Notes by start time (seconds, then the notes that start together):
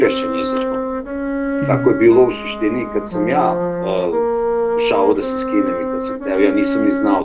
0.00 C4
1.03 C#4
2.09 G#3
3.10 F3
4.11 A#3
5.19 C4
6.19 C#4